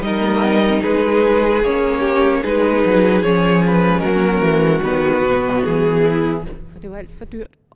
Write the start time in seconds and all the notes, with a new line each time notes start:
0.00 G3 D#4 A#4 D#5
0.81 G#3 G#4 B4
1.63 A#3 C#4 C#5
1.99 G4
2.42 G#3 D#4 G#4 B4
2.85 F#3
3.22 F3 C#4 C#5
3.66 B4
4.00 F#3 F#4 A#4
4.40 E3
4.82 D#3 B3 B4
5.21 B2
5.64 E3 G#4
6.02 E4